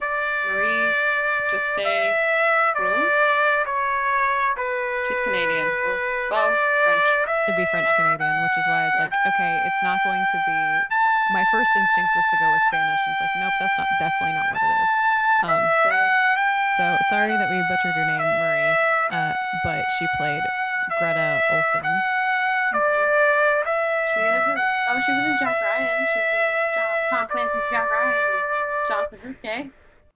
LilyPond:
\new Staff \with { instrumentName = "trumpet" } { \time 4/4 \tempo 4 = 66 d''2 e''4 d''4 | cis''4 b'2 d''4 | e''4 fis''4 g''2 | a''2 g''2 |
a''4 e''8 fis''8 g''4 fis''4 | e''4 fis''2 e''4 | fis''4 d''4 e''4 fis''4 | e''2 d''2 | }